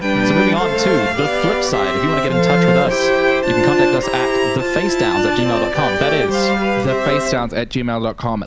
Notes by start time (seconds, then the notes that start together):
0.00 G3 D4 B4 G5
0.55 A3 A4 C5 F5
1.13 B3 G4 D5
1.72 C4 C5 E5
2.28 F3 A4 F5
2.89 E4 G4 G5
3.42 D4 F4 A5
4.01 E4 G4 A#5
4.58 F4 A5
4.86 E4
5.15 D4 D5
5.43 C4
5.73 B3 G4 G5
5.97 A3
6.27 G3 C5 F5
6.60 B4
6.86 C4 C5 E5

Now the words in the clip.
Hmm. So moving on to the flip side. If you want to get in touch with us, you can contact us at thefaceDowns at gmail.com. That is the facedowns at gmail.com.